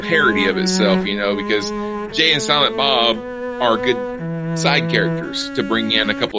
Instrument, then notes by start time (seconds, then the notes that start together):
cello
0.00 G#3
0.51 F#3
1.04 G#3
2.10 A3
3.14 B3
4.18 E3
5.24 C#4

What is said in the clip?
parody of itself, you know, because Jay and Silent Bob are good side characters to bring in a couple